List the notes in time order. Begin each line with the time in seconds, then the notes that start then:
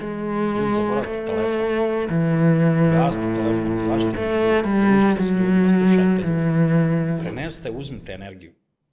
0.00 G#3
1.05 A3
2.09 E3
3.10 A2
4.16 A3
4.64 G3
5.18 F#3
6.22 E3